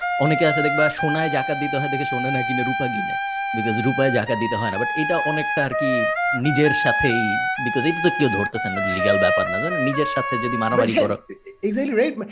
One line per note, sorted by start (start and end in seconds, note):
0.00 0.94 F5
0.97 4.26 G5
4.26 4.73 A#5
4.74 5.68 G#5
5.70 6.15 D#5
6.15 6.38 F5
6.43 6.63 F#5
6.63 7.09 G#5
7.09 7.56 F#5
7.56 8.50 G#5
8.54 8.75 F#5
8.75 8.98 E5
8.98 9.46 D#5
9.46 9.69 E5
9.69 9.92 D#5
9.92 10.87 C#5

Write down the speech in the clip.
অনেকে আছে দেখবা সোনায় জাকাত দিতে হয় দেখে সোনা না কিনে রূপা কিনে। বিকজ রূপায় জাকাত দিতে হয় না। বাট এটা অনেকটা আর কি নিজের সাথেই বিকজ এটা তো কেউ ধরতেছে না লিগাল ব্যাপার না। জানো নিজের সাথে যদি মারামারি করো। এক্স্যাক্টলি রাইট